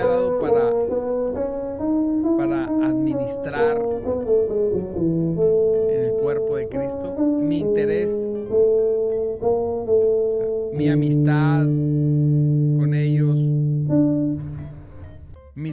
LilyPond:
\new Staff \with { instrumentName = "tuba" } { \time 4/4 \tempo 4 = 134 b4 ais4 b4 cis'4 | dis'4 e'4 dis'4 cis'4 | ais4 b8 a8 gis8 fis8 e4 | a2. cis'4 |
d'4 gis2 a4~ | a4 ais4 a2 | d1~ | d2. d'4 | }